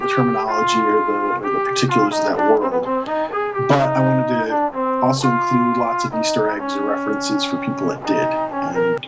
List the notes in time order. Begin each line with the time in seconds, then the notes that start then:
0.00 G4
0.48 F4
1.43 G4
1.89 F4
2.11 D#4
2.36 D4
2.62 C4
2.70 B3
2.84 C4
3.06 D#4
3.32 G#4
3.54 G4
3.79 D#4
4.49 D4
4.72 C4
5.22 F4
6.11 D#4
6.58 C#4
8.05 D#4
8.51 C#4
8.74 A#4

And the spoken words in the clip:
the terminology or the or the particulars of that world. But I wanted to also include lots of Easter eggs or references for people that did, and